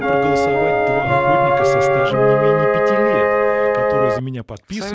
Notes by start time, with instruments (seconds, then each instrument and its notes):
0.00 tuba C#4, trombone C#4, horn G#4, trumpet F5
0.52 trombone D#4
1.05 tuba C#3, trombone F4, horn C#5
1.58 trombone G4
2.08 tuba G#3, trombone G#4, horn C5, trumpet D#5